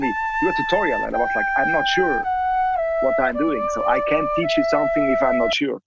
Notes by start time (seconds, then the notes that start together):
0.00 A5
1.12 G5
2.23 F#5
2.76 E5
3.33 D5
4.42 E5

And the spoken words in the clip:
me do a tutorial, and I was like, I'm not sure what I'm doing, so I can't teach you something if I'm not sure.